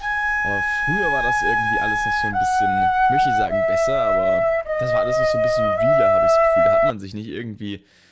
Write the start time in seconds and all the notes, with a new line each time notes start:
0.00 G#5
2.32 F#5
3.48 E5
4.64 D#5
5.76 E5